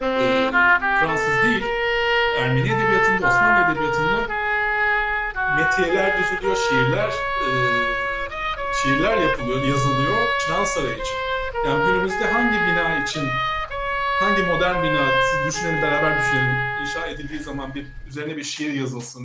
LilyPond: \new Staff \with { instrumentName = "oboe" } { \time 4/4 \tempo 4 = 112 c'4 f'8 g'8 a'4 ais'4~ | ais'4 a'4 f'4 ais'4 | gis'2 fis'4 gis'4 | ais'4 cis''2~ cis''8 dis''8 |
cis''4 c''8 cis''2~ cis''8~ | cis''8 c''4 ais'4 gis'4.~ | gis'8 dis''4 cis''2 c''8~ | c''4 gis'2. | }